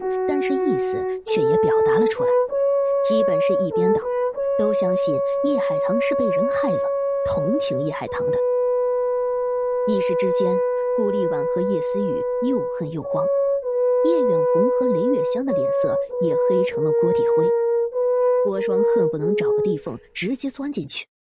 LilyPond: \new Staff \with { instrumentName = "horn" } { \time 4/4 \tempo 4 = 97 fis'2 a'4. b'8 | cis''2 a'8 b'8 cis''4~ | cis''1~ | cis''4 b'2.~ |
b'1~ | b'4 cis''4 b'2~ | b'4 cis''4 b'4 ais'4~ | ais'4 b'4 ais'4 gis'4 | }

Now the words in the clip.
但是意思却也表达了出来，基本是一边倒，都相信叶海棠是被人害了，同情叶海棠的。一时之间，顾立婉和叶思雨又恨又慌，叶远红和雷月香的脸色也黑成了锅底灰。郭双恨不能找个地缝直接钻进去，